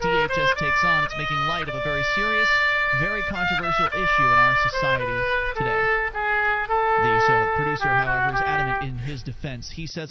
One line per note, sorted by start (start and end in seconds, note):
0.00 0.28 A#4
0.29 0.55 C5
0.55 1.09 D5
1.09 1.65 D#5
1.67 3.33 D5
3.34 3.61 F5
3.62 3.89 E5
3.91 4.72 D5
4.72 4.99 C5
4.99 5.54 B4
5.55 6.10 A4
6.13 6.68 G#4
6.68 7.79 A4
7.79 8.05 G4
8.05 8.32 F#4
8.32 8.87 G4